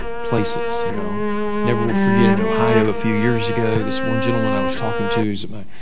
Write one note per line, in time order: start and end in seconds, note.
0.00 0.93 A#3
0.93 1.88 G#3
1.90 2.37 G3
2.37 2.85 A3
2.85 3.80 A#3
3.80 4.75 C4
4.76 5.23 A#3